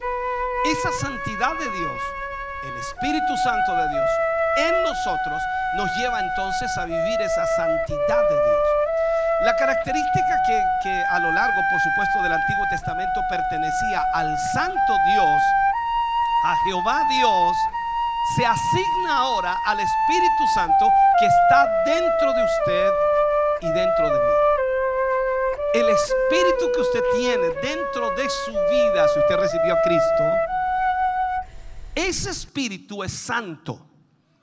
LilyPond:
\new Staff \with { instrumentName = "flute" } { \time 4/4 \tempo 4 = 61 b'4 cis''2 fis''4 | e''4 fis''2 e''4 | d''4 e''4 fis''4 g''4~ | g''4 fis''2 g''4 |
ais''4 a''4 ais''2 | a''4 g''8 f''8 e''4 d''4 | e''8 d''8 c''4 d''8 c''8 b'4 | cis''4 d''4 e''4 fis''4 | }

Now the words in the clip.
Esa santidad de Dios, el Espíritu Santo de Dios en nosotros, nos lleva entonces a vivir esa santidad de Dios. La característica que, que a lo largo, por supuesto, del Antiguo Testamento pertenecía al Santo Dios, a Jehová Dios, se asigna ahora al Espíritu Santo que está dentro de usted y dentro de mí. El espíritu que usted tiene dentro de su vida, si usted recibió a Cristo, ese espíritu es santo.